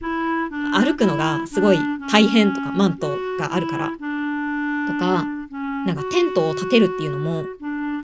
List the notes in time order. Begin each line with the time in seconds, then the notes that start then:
0.01 E4
0.50 D4
0.97 E4
1.51 D4
1.98 C#4
2.98 F#4
3.46 E4
3.99 D4
5.48 C#4
5.94 F#4
7.59 D4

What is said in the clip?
歩くのがすごい大変とか、マントがあるから、とか、なんかテントを建てるっていうのも、